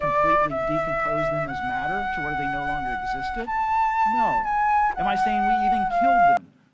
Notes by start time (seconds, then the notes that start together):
0.00 D5
0.49 E5
1.47 F#5
3.46 A5
4.43 G#5
4.94 F#5
5.90 F5